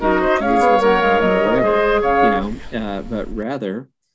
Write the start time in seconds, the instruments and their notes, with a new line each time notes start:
0.00 bassoon D#4, clarinet F#4, oboe A#4, flute D#5
0.20 oboe C5
0.40 bassoon C#4, clarinet G#4, oboe C#5, flute F5
0.59 bassoon B3
0.78 bassoon A#3, clarinet A#4, flute F#5
1.00 bassoon G#3, flute F5
1.20 bassoon F#3, flute D#5
1.43 bassoon D#3
1.60 bassoon G#3, clarinet G#4, oboe C5
2.01 bassoon C#3, oboe C#5, flute F5